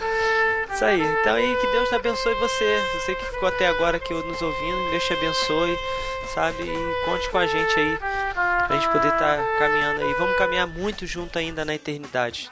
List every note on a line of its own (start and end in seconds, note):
0.00 0.67 A4
0.68 0.98 G4
0.98 1.31 A4
1.35 2.02 B4
2.03 3.32 C5
3.32 3.98 B4
4.00 6.66 C5
6.66 7.32 B4
7.32 7.99 A4
8.00 8.33 G4
8.35 8.68 F4
8.68 9.35 E4
9.36 10.00 A4
10.00 10.66 B4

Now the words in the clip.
Isso aí. Então aí que Deus te abençoe você. Você que ficou até agora aqui nos ouvindo, Deus te abençoe, sabe? E conte com a gente aí. Pra gente poder estar tá caminhando aí. Vamos caminhar muito junto ainda na eternidade.